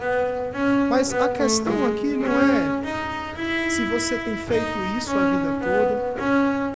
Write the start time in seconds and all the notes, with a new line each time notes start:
0.00 B3
0.53 C#4
1.10 B3
1.39 A3
1.68 G#3
2.27 C#4
2.83 D#4
3.35 E4
4.50 D#4
5.06 C#4
5.61 B3
6.19 C#4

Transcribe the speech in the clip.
Mas a questão aqui não é se você tem feito isso a vida toda.